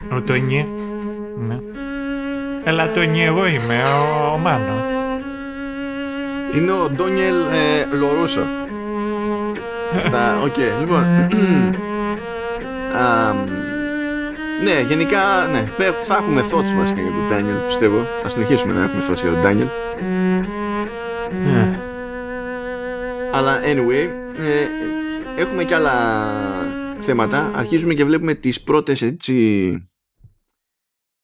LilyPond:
\new Staff \with { instrumentName = "cello" } { \time 4/4 \tempo 4 = 69 gis2 cis'4 a4 | ais4 c'4 cis'2 | c'4 cis'4 gis4 ais8 gis8 | ais8 f8 fis8 gis8 ais8 c'4 d'8~ |
d'8 dis'8 cis'8 c'8 ais8 gis8 g8 gis8 | b8 ais8 b8 cis'8 b8 ais8 fis8 gis8 | ais8 fis8 b2. | dis'4 c'4 cis'4 gis4 | }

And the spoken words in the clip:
Ο Τόνιε. ναι. Έλα, Τόνιε, εγώ είμαι ο, ο Μάνος. Είναι ο Ντόνιελ ε, Λορούσο. Οκ, λοιπόν. ναι, γενικά, ναι. Θα έχουμε thoughts βασικά για τον Ντάνιελ, πιστεύω. Θα συνεχίσουμε να έχουμε thoughts για τον Ντάνιελ. Ναι. Αλλά anyway, ε, έχουμε και άλλα θέματα. Αρχίζουμε και βλέπουμε τις πρώτες έτσι...